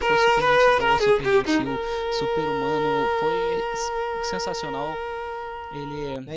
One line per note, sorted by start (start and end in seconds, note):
0.01 0.40 A#4
0.40 0.79 B4
0.79 0.99 A#4
0.99 1.20 G#4
1.24 1.44 G4
1.45 1.65 D#4
1.65 6.16 A#4